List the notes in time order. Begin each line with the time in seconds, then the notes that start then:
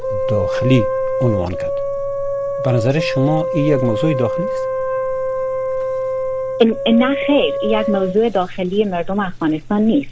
0.00 C5
1.49 C#5
2.95 C5
6.68 C#5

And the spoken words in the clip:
داخلی عنوان کرد به نظر شما این یک موضوع داخلی است نه خیر. یک موضوع داخلی مردم افغانستان نیست.